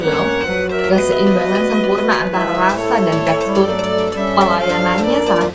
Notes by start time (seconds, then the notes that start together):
0.00 A#3 C#4 C#5 F#5
0.46 F#3 F#4 B4
0.71 A#4 E5
0.91 B3 B4 D#5
2.29 G#3 E4 E5
2.76 A3 A4 C#5
3.45 G3
3.65 F#3 A3 D5
4.13 G3 C#4 E5
4.59 F3 D4 F5
5.03 A#3 D5
5.28 F4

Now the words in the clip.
loh. Keseimbangan sempurna antara rasa dan tekstur, pelayanannya sangat